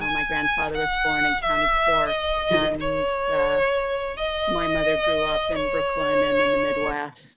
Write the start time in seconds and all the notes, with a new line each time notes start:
0.00 G#5
0.74 F#5
1.41 E5
2.06 D#5
2.80 C#5
4.17 D#5
5.55 C#5